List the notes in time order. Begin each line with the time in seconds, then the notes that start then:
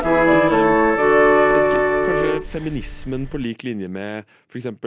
0.00 E3 E4 G#4 E5
0.26 D5
0.49 A3 A4 C#5
0.95 D3 F#4 D5